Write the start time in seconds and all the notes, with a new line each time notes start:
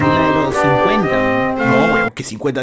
0.00 C4 D#4 G4 C5
0.53 B3 D4 D5
1.02 C4 D#5
1.56 A3 C5 F5